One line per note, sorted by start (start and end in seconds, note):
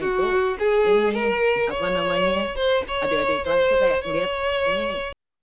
0.00 0.57 F#4
0.59 1.13 G#4
1.13 1.70 A#4
1.70 2.55 C#5
2.55 2.84 C5
2.87 3.44 C#5
3.44 4.02 C5
4.02 5.13 C#5